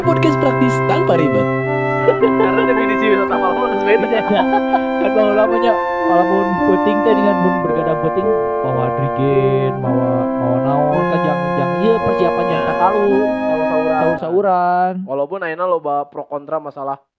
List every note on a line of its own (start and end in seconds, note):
0.00 2.20 C3
0.00 1.09 E4
0.00 4.34 G4
0.00 1.10 C5
1.11 1.64 C4
1.11 2.20 E5
1.64 2.19 D4
2.19 3.29 C4
2.19 3.28 E4
2.19 3.29 C5
3.29 4.37 B3
3.29 4.38 D4
3.29 5.49 G5
4.34 5.46 C4
4.34 5.44 E4
4.34 6.52 C5
5.44 9.80 F4
5.44 6.00 F4
5.50 7.65 A5
6.00 6.55 E4
6.56 7.08 D4
6.56 9.83 D5
7.08 7.62 C4
7.65 8.20 A#3
7.65 10.91 G5
8.22 8.71 A3
8.71 9.25 A#3
9.30 9.85 G3
9.83 10.90 C4
9.83 10.93 E4
9.83 11.97 C5
10.90 12.00 F3
10.90 13.09 F4
10.90 14.19 G#5
11.97 13.07 A#3
11.97 13.07 C#5
13.07 14.16 C4
13.07 14.18 D#4
13.07 14.19 D#5